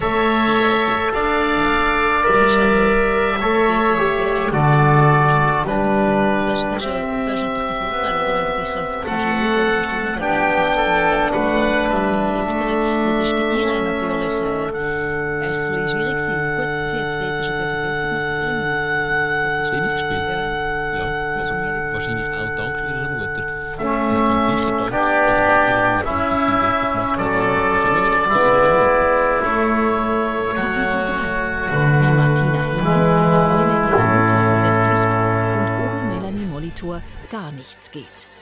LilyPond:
<<
  \new Staff \with { instrumentName = "oboe" } { \time 4/4 \tempo 4 = 53 e''4 f''4 e''2 | d''4 b'4 e''2 | fis''4 g''4 fis''8 e''4.~ | e''4 fis''2.~ |
fis''1~ | fis''4 e''4 d''4 e''4 | d''2 cis''2 | b'2 a'2 | }
  \new Staff \with { instrumentName = "oboe" } { \time 4/4 cis''4 d''2 cis''4 | a'4 g'2. | a'4 g'8 a'8 b'4 a'4~ | a'1~ |
a'1~ | a'2 g'4 e'4 | a'4 e'2 fis'4~ | fis'4 e'2. | }
  \new Staff \with { instrumentName = "trombone" } { \time 4/4 a'2 ais'4 a'8 g'8 | fis'4 d'4 c'2~ | c'4 d'2. | cis'4 d'2.~ |
d'1~ | d'4 cis'4 d'4 cis'4~ | cis'4 b4 a2~ | a4 gis4 cis'2 | }
  \new Staff \with { instrumentName = "double bass" } { \time 4/4 a4 d'4 g4 a4 | d4 g4 c'4 b4 | a4 b4 a8 g8 a4~ | a4 d2.~ |
d1~ | d4 a4 b4 cis'4 | fis4 gis4 a4 fis4 | d4 e4 a,2 | }
>>